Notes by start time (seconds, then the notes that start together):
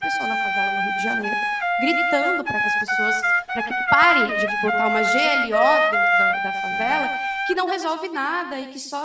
0.01 G5
1.22 G#5
1.61 F5
2.45 G#5
2.87 F#5
3.22 F5
3.48 F#5
3.58 G#5
3.70 F#5
3.87 F5
4.28 D#5
4.47 G#5
4.67 F5
5.51 D#5
5.92 F5
6.33 G5